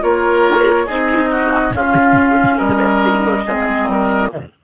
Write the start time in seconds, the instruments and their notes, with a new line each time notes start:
0.00 bassoon A#3, clarinet F4, oboe A#4, flute C#5
0.86 bassoon C4, clarinet D#4, oboe G#4, flute D#5
1.31 oboe F#4
1.72 bassoon C#4, clarinet C#4, oboe F4, flute F5
2.57 bassoon G3, oboe A#4, flute D#5
3.46 bassoon G#3, clarinet C4, oboe G#4
3.88 bassoon G3, oboe A#4